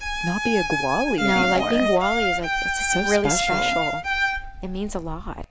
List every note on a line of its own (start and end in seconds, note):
0.00 1.17 G#5
1.17 1.58 F5
1.58 1.99 D#5
2.00 2.41 F5
2.43 3.24 G5
3.24 4.03 F5
4.03 4.44 G5